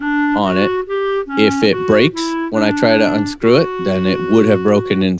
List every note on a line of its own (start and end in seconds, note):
0.00 0.41 D4
0.42 0.84 F#4
0.86 1.25 G4
1.25 1.67 C#4
1.69 2.11 F#4
2.11 2.51 E4
2.51 3.35 D4
3.41 5.06 F#4